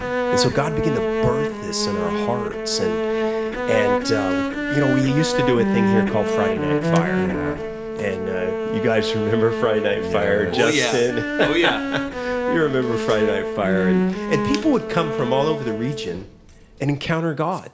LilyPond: \new Staff \with { instrumentName = "cello" } { \time 4/4 \tempo 4 = 119 b4 a2 gis4~ | gis4 a2 b4 | cis'4 d'4 b4 g4 | a4 d8 e8 fis8 d8 a4~ |
a1~ | a2 d'4 cis'4 | b4 a2 fis4 | gis4 a2. | }